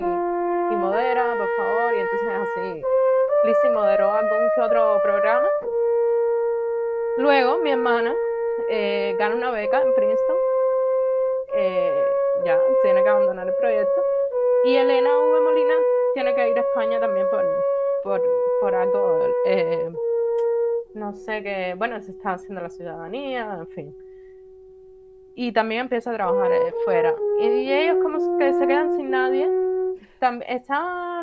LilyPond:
\new Staff \with { instrumentName = "horn" } { \time 4/4 \tempo 4 = 64 f'4 ais'2 c''8 d''8 | dis''4 d''4 ais'2~ | ais'2~ ais'16 c''4.~ c''16~ | c''16 cis''4 c''4 cis''4 b'8.~ |
b'4~ b'16 cis''2 b'8.~ | b'4~ b'16 ais'4 fis'4.~ fis'16~ | fis'1 | b'8 ais'8 gis'8 fis'8 f'4 fis'4 | }